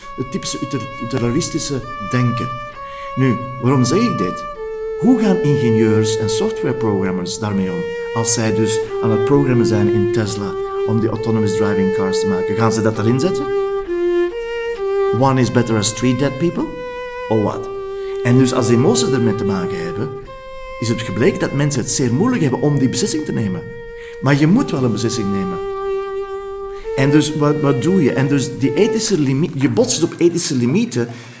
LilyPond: \new Staff \with { instrumentName = "viola" } { \time 4/4 \tempo 4 = 66 cis''2 d''4 cis''4 | d''4 a'2.~ | a'16 ais'4 a'8 g'8 f'4 g'8.~ | g'16 a'2 g'4 f'8 ais'16~ |
ais'16 g'8 c''4. b'4 g'8.~ | g'2~ g'16 c''4.~ c''16 | ais'2. g'4~ | g'4. a'8 ais'4. a'8 | }